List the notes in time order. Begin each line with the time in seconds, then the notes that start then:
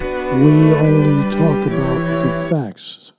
0.00 B3 D4 F#4 B4
0.41 A3
0.86 G3 G4
1.67 E3 E4 C#5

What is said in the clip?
We only talk about the facts.